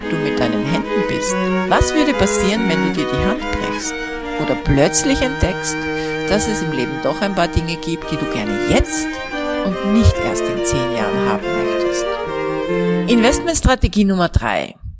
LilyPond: <<
  \new Staff \with { instrumentName = "violin" } { \time 4/4 \tempo 4 = 142 gis'4. ais'8 b'4 cis''4 | dis''4 f''4 fis''4 dis''4 | f''8 fis''16 gis''16 fis''4 f''4 g''4~ | g''1~ |
g''2. dis''4 | f''4 g''2 dis''4 | f''8 dis''8 d''4 dis''4 f''8 dis''8 | d''4 c''2 ais'4 | }
  \new Staff \with { instrumentName = "violin" } { \time 4/4 dis'2 gis'8 b'4 ais'8 | b'2 ais'4 fis'4 | b'4 ais'2.~ | ais'1~ |
ais'1~ | ais'4. c''8 d''4 c''4~ | c''4 ais'2 c''4~ | c''8 ais'4. a'4 f'4 | }
  \new Staff \with { instrumentName = "viola" } { \time 4/4 b4. cis'8 dis'4 fis'4~ | fis'4 gis'4 cis'4 dis'4~ | dis'2 d'4 dis'4~ | dis'1~ |
dis'2. g'4 | f'4 dis'4 d'4 g'4 | f'2 g'4 f'4~ | f'8 g'16 gis'16 g'4 f'8 dis'8 d'4 | }
  \new Staff \with { instrumentName = "cello" } { \time 4/4 gis2. fis4 | b4 gis4 fis4 b4 | gis4 ais2 dis4~ | dis1~ |
dis2. dis'4 | d'4 dis'4 b4 c'8 ais8 | a4 ais4 g4 a4 | ais4 dis4 f4 ais,4 | }
>>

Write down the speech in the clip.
du mit deinen Händen bist? Was würde passieren, wenn du dir die Hand brichst? Oder plötzlich entdeckst, dass es im Leben doch ein paar Dinge gibt, die du gerne jetzt und nicht erst in zehn Jahren haben möchtest? Investmentstrategie Nummer drei.